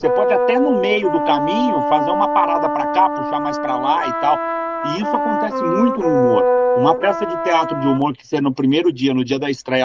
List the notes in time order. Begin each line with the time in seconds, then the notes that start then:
0.02 B3
1.01 D4
4.00 E4
5.00 D4
5.50 C4
6.00 B3
7.00 E4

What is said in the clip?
Você pode até no meio do caminho fazer uma parada para cá, puxar mais para lá e tal. E isso acontece muito no humor. Uma peça de teatro de humor que você no primeiro dia, no dia da estreia,